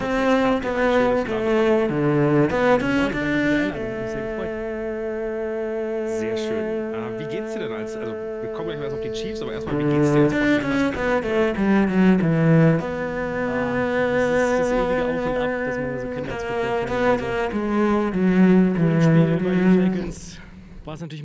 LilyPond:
\new Staff \with { instrumentName = "cello" } { \time 4/4 \tempo 4 = 96 c'4 b4 a4 d4 | b8 cis'8 d'4 a2~ | a1~ | a2.~ a8 d8~ |
d8 d'8 cis'8 b8 a8 g8 fis8 e8~ | e8 b2.~ b8~ | b2 ais4 b8 ais8 | gis4 fis4 e4 fis4 | }